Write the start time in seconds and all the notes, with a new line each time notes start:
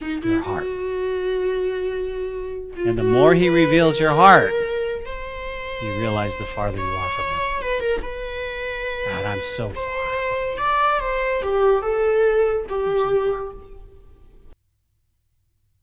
0.01 D#4
0.22 E4
0.43 F#4
2.76 F4
2.97 F#4
3.41 B4
3.79 A#4
5.05 C5
6.77 C#5
7.62 B4
7.79 A#4
8.02 B4
9.75 C5
10.57 D5
11.00 C5
11.42 G4
11.82 A4
12.69 G4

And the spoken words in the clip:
your heart. And the more He reveals your heart, you realize the farther you are from Him. God, I'm so far from you. I'm so far from you.